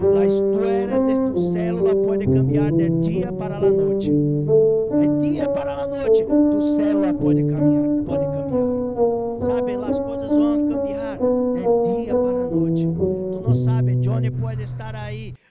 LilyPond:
\new Staff \with { instrumentName = "tuba" } { \time 4/4 \tempo 4 = 134 g2 c'4 f4 | g4 c8 d8 e4 fis4 | g4 d4 a4 d'4 | cis'4. a8 d'2 |
d4 d'4 cis'4 b4 | ais4 b4 cis'4 d'4 | cis'4 b4 ais4 b4 | e4 fis4 b,2 | }